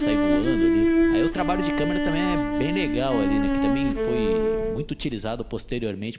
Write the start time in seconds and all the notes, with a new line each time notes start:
0.00 D4
0.44 E4
1.34 D4
3.08 C#4
3.95 A3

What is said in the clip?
saem voando ali. Aí o trabalho de câmera também é bem legal ali, né? Que também foi muito utilizado posteriormente